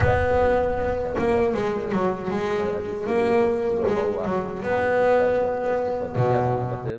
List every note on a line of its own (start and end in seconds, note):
0.00 1.15 B3
1.18 1.54 A#3
1.54 1.92 G#3
1.92 2.30 F#3
2.30 3.06 G#3
3.06 3.83 A#3
3.87 4.24 G#3
4.24 4.63 F#3
4.63 6.15 B3
6.15 6.90 B2